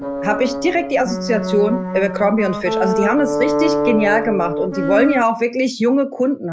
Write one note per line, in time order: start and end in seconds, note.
0.00 1.04 C#3
1.04 2.34 F#3
2.36 2.62 G#3
2.64 3.12 A3
3.12 4.68 D3
4.70 5.22 C#4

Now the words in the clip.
habe ich direkt die Assoziation über Crombie und Fitch. Also die haben das richtig genial gemacht und die wollen ja auch wirklich junge Kunden